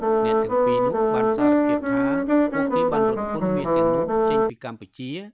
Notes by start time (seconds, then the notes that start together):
0.00 A3
0.48 B3
0.91 A3
1.36 D4
1.81 C#4
2.27 D4
2.52 C#4
2.69 B3
2.90 A3
3.15 G#3
3.40 F#3
3.62 E3
4.07 A3